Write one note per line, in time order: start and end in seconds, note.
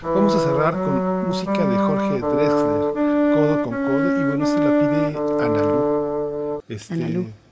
0.02 0.72 E3
0.72 1.45 F#3
1.45 2.18 G3
2.20 2.93 D3
2.94 3.67 D4
3.70 4.38 C#4
4.38 5.11 D4
5.13 6.59 D3